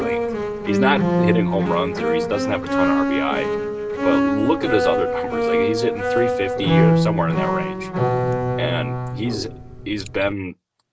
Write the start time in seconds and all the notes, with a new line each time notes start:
0.00 A#3
0.33 G#3
0.65 G3
0.99 F3
1.64 G#3
1.98 A#3
2.31 C4
2.65 C#4
3.31 G#3
3.96 C#4
4.64 B3
5.31 A#3
5.97 B3
6.65 E3
7.33 F#3
7.98 B2